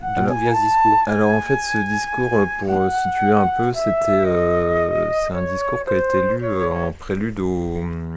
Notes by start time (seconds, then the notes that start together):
0.00 F#5
0.28 G#5
0.53 A5
1.05 G#5
2.66 F#5
3.73 E5
4.25 D#5
5.32 C#5
5.86 C5
6.40 C#5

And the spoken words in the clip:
d'où vient ce discours. Alors, en fait, ce discours, euh, pour situer un peu, c'était c'est un discours qui a été lu en prélude au,